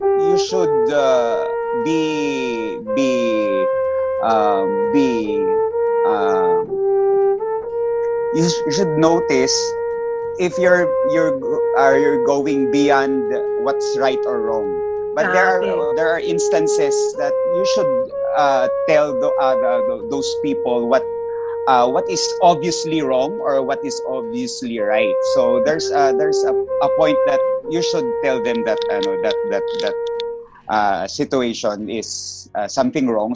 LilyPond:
\new Staff \with { instrumentName = "horn" } { \time 4/4 \tempo 4 = 63 g'8 a'8 ais'2 c''4~ | c''8 ais'4 a'8 ais'8 a'8 g'8. a'16 | ais'2. c''4 | ais'4 gis'2. |
ais'4 gis'4 c''4 cis''4 | c''4 ais'2.~ | ais'2 c''4 g'4 | c''4 ais'2. | }